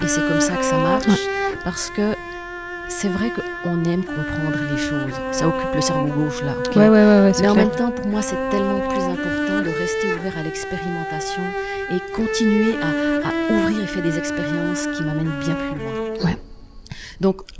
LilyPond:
\new Staff \with { instrumentName = "cello" } { \time 4/4 \tempo 4 = 118 d'4 c'4 g'4 f'4~ | f'1 | d'2 c'2 | b1 |
c'2 d'4 a'4 | g'1 | a'4 d'4 e'4 d'4~ | d'2 cis'4 a4 | }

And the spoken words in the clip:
et c'est comme ça que ça marche, parce que c'est vrai qu'on aime comprendre les choses. Ça occupe le cerveau gauche là, ok. Ouais, ouais, ouais, Mais en même temps, pour moi, c'est tellement plus important de rester ouvert à l'expérimentation et continuer à, à ouvrir et faire des expériences qui m'amènent bien plus loin. Ouais. Donc,